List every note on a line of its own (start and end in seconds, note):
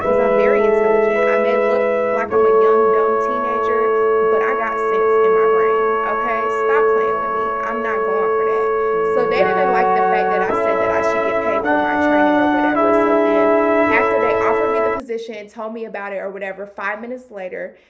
0.00 2.29 G#3
0.00 9.36 E4
0.00 0.58 B4
0.00 2.26 E5
0.58 1.14 A4
1.14 2.27 B4
2.29 9.36 A3
2.29 12.76 A4
2.29 10.48 C#5
9.36 10.49 F#3
9.36 10.49 F#4
10.48 11.61 C#4
10.48 11.63 E4
10.48 11.61 E5
11.61 13.87 D4
11.61 12.74 D4
11.61 12.75 F#5
12.74 15.00 E4
12.74 13.86 G#4
12.74 15.00 E5
13.86 15.00 C#4
13.86 15.00 A4